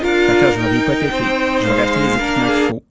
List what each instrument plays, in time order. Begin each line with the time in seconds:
0.00 cello D4, viola F4, violin A#4 F5
0.55 viola D#4, cello D#4, violin G5
1.10 cello C4, violin C5
1.63 cello G#3, violin F5
2.17 cello A#3, viola D4, violin A#4
2.46 violin G#4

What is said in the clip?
Fait que ah, je vais réhypothéquer, je vais racheter les équipements qu'il faut.